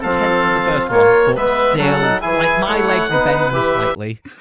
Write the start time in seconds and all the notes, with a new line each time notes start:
0.00 F3 C4 A4 F5
0.86 A#3 F4 C#5
1.35 G#3 B3 B4 E5
1.77 F#3 C#4 A4 F#5
2.01 D#4
2.21 E3 E4 G#4 G#5
2.66 A3 C#5 F#5
3.09 B3 D#4 B4
3.50 E3 G4 E5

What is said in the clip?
intense as the first one, but still like my legs were bending slightly